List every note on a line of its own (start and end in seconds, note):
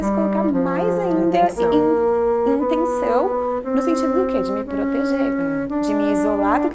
0.00 0.51 G3
0.51 1.55 F3
1.55 2.59 A#3
2.59 3.62 B3
3.63 4.66 C4
4.66 5.68 C#4
5.68 6.71 D4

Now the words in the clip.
se colocar mais ainda intenção. Em, em tensão, no sentido do quê? De me proteger, é. de me isolar do que